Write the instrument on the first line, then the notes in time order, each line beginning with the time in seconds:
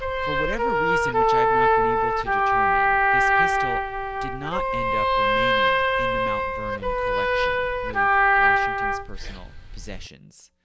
oboe
0.00 C5
0.57 A#4
1.13 A4
2.25 G4
4.51 C5
6.81 B4
7.93 G4